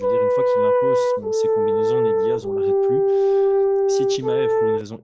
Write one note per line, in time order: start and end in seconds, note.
0.00 1.20 B4
1.22 2.42 A4
2.42 4.22 G4
4.22 4.81 A4